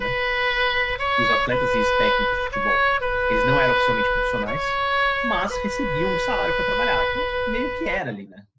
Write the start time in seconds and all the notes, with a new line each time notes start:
0.00 B4
0.98 C#5
1.50 B4
2.51 C#5
3.00 B4
4.46 C#5
5.50 B4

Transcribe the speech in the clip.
Né? Os atletas e os técnicos de futebol, eles não eram oficialmente profissionais, mas recebiam um salário para trabalhar. Então, meio que era ali, né?